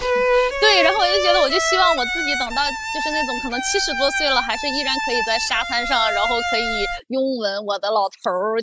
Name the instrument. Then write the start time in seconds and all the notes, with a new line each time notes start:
violin
0.01 B4
0.50 C#5
0.98 D5
1.49 E5
1.97 F#5
2.50 A5
3.51 G5
4.49 A5
5.49 F5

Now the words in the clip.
对，然后我就觉得，我就希望我自己等到就是那种可能七十多岁了，还是依然可以在沙滩上，然后可以拥吻我的老头儿。